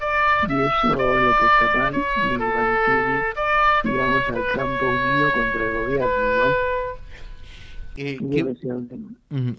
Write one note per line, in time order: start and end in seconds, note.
0.00 0.48 D5
0.48 0.96 E5
0.98 1.92 D5
1.92 2.39 C#5
2.39 3.35 A4
3.36 3.84 D5
3.84 4.32 C#5
4.34 4.58 B4
4.58 6.00 C#5
6.00 6.96 B4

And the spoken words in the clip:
y eso es lo que está mal y mantiene, digamos, al campo unido contra el gobierno, ¿no? Eh,